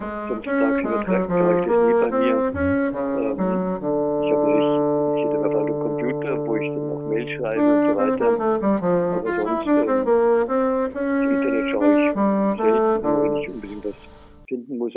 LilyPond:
\new Staff \with { instrumentName = "bassoon" } { \time 4/4 \tempo 4 = 143 gis4 cis'4 gis8 fis8 f4 | ais4 c'4 cis'4 cis4 | fis4 d2.~ | d1~ |
d2 d'4 c'8 ais8 | a8 g8 f4 f'8 e'8 d'8 c'8 | ais4 c'4 cis'2 | d'4 g4 a4 d4 | }